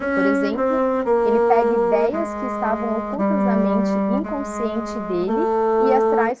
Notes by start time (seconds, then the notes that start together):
0.00 C#4
0.56 C4
1.04 A#3
2.12 G#3
3.17 G3
4.22 G#3
5.26 A3